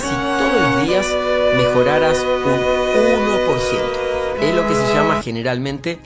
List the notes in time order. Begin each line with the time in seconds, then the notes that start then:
0.00 A#3 C#4 C#5 F#5
0.86 B3 F#4 B4 D5
1.74 D#5
3.49 A#3
4.36 G#3 G#4 E5